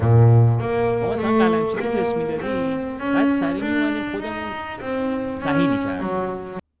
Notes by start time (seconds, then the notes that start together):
0.00 A#2
0.59 A#3
1.17 A3
1.79 A#3
2.41 C4
2.99 C#4
3.61 D4
4.20 D#4
4.80 C4
5.40 C#4
5.99 F#3